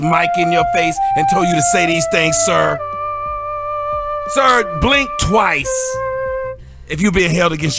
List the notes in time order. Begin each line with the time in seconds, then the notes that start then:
0.00 F5
0.94 G5
1.40 F5
1.86 E5
2.78 D5
5.63 C5